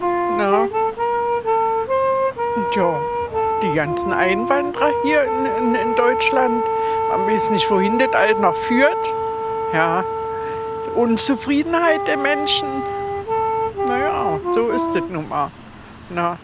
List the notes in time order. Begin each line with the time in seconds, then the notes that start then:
0.00 F4
0.46 G4
0.70 A4
0.96 A#4
1.43 A4
1.86 C5
2.36 A#4
3.30 A4
3.80 F4
4.74 A#4
5.21 A4
11.82 G4
13.25 A4
13.72 G4
14.40 F4
14.65 E4